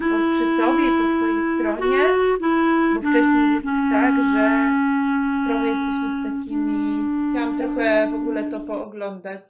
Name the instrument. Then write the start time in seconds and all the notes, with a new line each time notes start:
clarinet
0.00 E4
1.78 F#4
2.39 E4
3.01 D4
3.63 C#4
6.46 D4